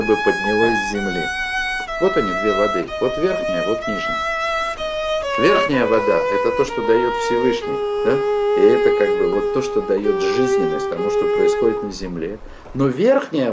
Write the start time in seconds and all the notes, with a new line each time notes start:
0.00 G#5
0.94 F#5
1.87 E5
2.87 D#5
3.81 E5
4.77 D#5
5.22 C#5
5.71 B4
6.68 A#4
7.60 G#4
10.03 G4
10.96 G#4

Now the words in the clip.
бы поднялось с земли. Вот они, две воды. Вот верхняя, вот нижняя. Верхняя вода– это то, что дает Всевышний. Да? И это как бы вот то, что дает жизненность тому, что происходит на земле. Но верхняя